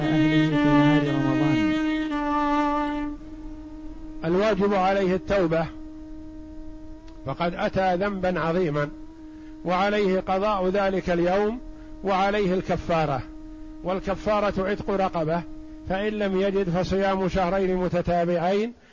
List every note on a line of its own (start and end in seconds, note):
0.00 0.51 D#4
0.51 1.04 D4
1.05 2.10 D#4
2.10 3.14 D4
3.14 17.88 D#4